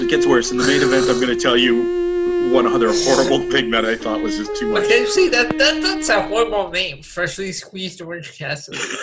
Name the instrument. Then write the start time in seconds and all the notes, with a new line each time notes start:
viola
0.00 F4
0.45 F#4
1.30 F4
4.01 D#4
4.44 G#4
5.27 D#4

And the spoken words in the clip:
It gets worse. In the main event, I'm going to tell you one other horrible thing that I thought was just too much. Okay, see that, that that's a horrible name. Freshly squeezed orange Cassidy.